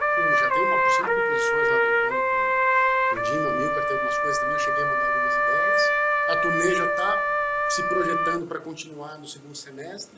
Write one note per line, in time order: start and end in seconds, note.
0.00 0.50 D5
0.50 1.02 C5
1.07 2.10 A#4
2.10 3.15 C5
3.16 8.41 D5